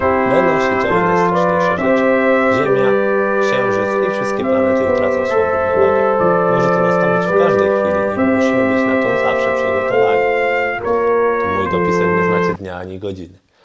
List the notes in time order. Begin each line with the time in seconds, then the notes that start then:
0.00 C4 E4 G4 C5
0.88 F3 F4 A4
1.31 B4 D5
1.77 C4 G4 C5 E5
2.64 G3 B4 D5
4.39 C4 E5
4.45 C5
4.85 B3
5.29 A3 A4
5.74 G3
6.18 F3 D5
7.25 G3 G4 B4
8.15 C4 C5 E5
9.04 A#3
9.90 A3 F4 F5
10.79 A#3 A#4 C#5
11.65 F3 A4 C5